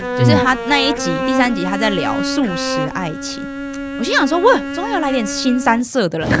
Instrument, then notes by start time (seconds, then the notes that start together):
cello
0.00 B3
0.50 A#3
0.97 C4
1.46 C#4
2.47 C4
2.89 C#4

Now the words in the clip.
就是他那一集，嗯、第三集他在聊素食爱情，我心想说，哇，终于要来点新三色的了。